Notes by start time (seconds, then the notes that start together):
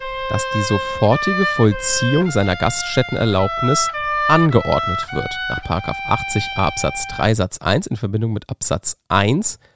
0.00 C5
1.10 D5
1.70 C5
2.24 F5
3.37 E5
3.93 D5
4.50 E5
5.07 F#5
5.62 G5